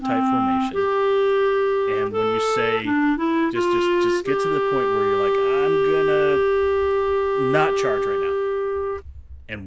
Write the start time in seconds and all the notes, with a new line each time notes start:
0.00 C4
0.72 G4
2.11 A4
2.83 D4
3.17 E4
3.52 F4
4.24 G4